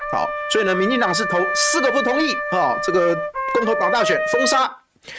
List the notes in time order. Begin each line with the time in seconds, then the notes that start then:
0.00 D5
3.34 C5
3.64 D5
3.97 D#5